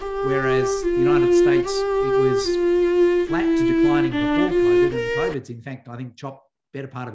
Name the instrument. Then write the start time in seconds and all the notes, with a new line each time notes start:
viola
0.00 G4
0.82 F4
1.64 G4
2.45 F4
3.28 E4
4.12 D4
4.50 F4
4.92 A#4